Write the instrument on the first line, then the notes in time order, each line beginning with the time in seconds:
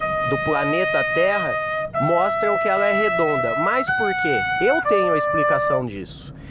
trumpet
0.00 D#5
1.93 E5
3.87 F#5
4.84 D5